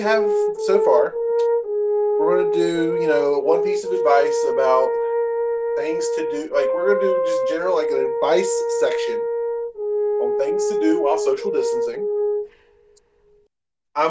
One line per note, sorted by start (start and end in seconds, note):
0.00 0.54 G#4
0.55 1.09 A4
1.12 1.63 A#4
1.63 2.71 G#4
2.74 3.28 A#4
3.28 3.82 G#4
3.82 6.51 A#4
6.51 7.59 C5
7.60 9.74 A#4
9.74 11.37 G#4
11.38 11.92 A#4
11.93 12.47 G#4